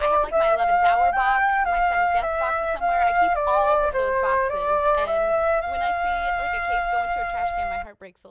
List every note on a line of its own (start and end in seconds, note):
0.00 0.27 D5
0.31 0.56 E5
0.56 1.11 F5
1.11 1.65 G5
1.65 2.21 F5
2.21 2.77 E5
2.80 3.35 F5
3.35 3.91 D5
3.93 4.49 C5
4.49 5.05 D5
5.06 5.61 E5
5.61 7.85 F5